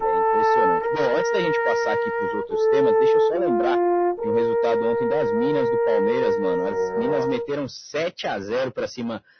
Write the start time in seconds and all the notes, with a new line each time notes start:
0.00 A4
0.81 A#4
2.49 A4
3.33 F4
4.17 A#4